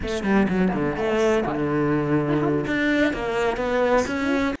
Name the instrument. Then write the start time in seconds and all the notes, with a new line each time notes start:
cello
0.02 A3
0.23 G3
0.48 F#3
0.73 D3
0.96 A3
1.45 D3
2.66 D4
3.13 A#3
3.57 B3
4.06 C#4